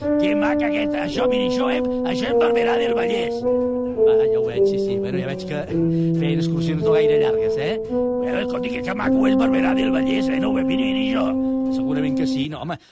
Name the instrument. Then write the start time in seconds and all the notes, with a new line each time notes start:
tuba
0.01 D4
1.15 B3
2.27 A#3
3.40 B3
3.95 A3
4.54 G3
5.11 F#3
5.70 E3
6.79 A3
7.89 B3
9.04 C4